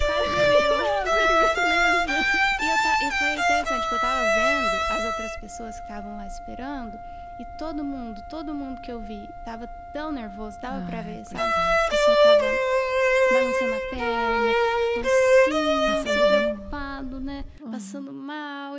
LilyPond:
\new Staff \with { instrumentName = "violin" } { \time 4/4 \tempo 4 = 116 d''2 e''4 f''4 | g''4 a''4 g''8 f''8 e''4~ | e''2~ e''8 f''4.~ | f''1~ |
f''1~ | f''2 e''4 d''4 | c''2. ais'4~ | ais'4 c''4 dis''4 d''4 | }